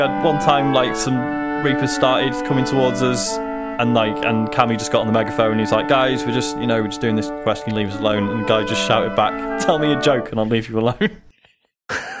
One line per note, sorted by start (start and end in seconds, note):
0.00 0.54 G3
0.00 0.28 D4
0.00 0.57 B4
0.00 0.81 G5
0.31 0.42 C#4
0.42 1.09 E4
0.54 1.08 A3
0.54 1.08 C#5
0.83 2.72 F#5
1.08 1.62 D3
1.08 3.26 D4
1.08 2.16 A4
1.62 1.89 D4
1.89 2.16 C#4
2.17 2.44 B3
2.17 3.25 B4
2.46 2.73 A3
2.72 3.26 G3
2.72 3.79 E5
3.25 3.80 A3
3.25 3.80 C#4
3.25 8.11 A4
3.79 7.04 D3
3.79 9.20 D4
3.79 8.66 F#5
7.06 7.87 D4
7.88 8.14 C#4
8.13 8.41 B3
8.13 9.19 B4
8.41 8.66 A3
8.66 9.20 G3
8.66 9.74 E5
9.19 9.74 A3
9.19 9.74 C#4
9.19 9.46 A4
9.49 9.72 G4
9.72 10.31 D3
9.72 10.28 A3
9.72 10.26 F#4
9.72 10.30 D5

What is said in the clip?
had one time like some reapers started coming towards us, and like and Cammy just got on the megaphone. and He's like, "Guys, we're just you know we're just doing this quest. Can you leave us alone?" And the guy just shouted back, "Tell me a joke, and I'll leave you alone."